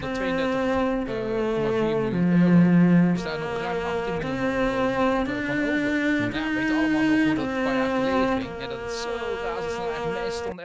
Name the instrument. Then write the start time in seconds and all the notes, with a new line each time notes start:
cello
0.00 C4
1.07 A3
2.11 F3
3.16 A#3
4.22 C4
5.25 D4
6.32 D#4
7.36 C4
8.41 A#3